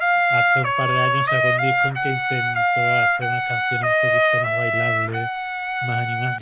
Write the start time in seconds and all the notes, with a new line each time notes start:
0.00 F5
0.64 C#5
1.26 D#5
1.58 F5
1.95 F#5
2.55 F5
3.21 F#5
3.82 D#5
4.44 E5
5.13 F#5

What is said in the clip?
hace un par de años sacó un disco en que intentó hacer unas canciones un poquito más bailables, más animadas.